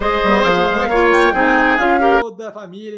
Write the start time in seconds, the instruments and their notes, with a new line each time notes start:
0.00 bassoon G#3, clarinet G#4, oboe C5, flute D#5
0.23 bassoon G3
0.43 bassoon F3, flute F5
0.70 bassoon G#3
0.88 bassoon A#3, clarinet F4, oboe C#5
1.11 flute G5
1.33 bassoon C4, clarinet D#4, oboe G#4
1.77 bassoon C#4, clarinet F4, flute F5
2.00 clarinet G4, oboe A#4